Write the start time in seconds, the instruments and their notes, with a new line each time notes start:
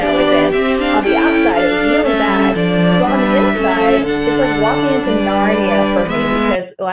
0.00 cello B3, viola D4, violin G4 D5
0.51 cello C4, viola C4, violin E5
0.79 viola D4, violin F5
1.02 cello C#4, viola E4, violin A4 G5
1.54 viola D4, cello D4, violin F5
2.02 cello A3, viola C#4, violin E5
2.27 cello G3
2.55 cello F3, viola D4, violin D5
3.04 cello G3, violin B4 E5
3.54 cello A3, viola C#4, violin A4
4.02 cello D3, viola D4, violin F#5
5.04 cello G3, violin B4 D5
6.06 cello G#3, viola B3, violin E5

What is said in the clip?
I was in. On the outside, it was really bad. But on the inside, it's like walking into Narnia for me because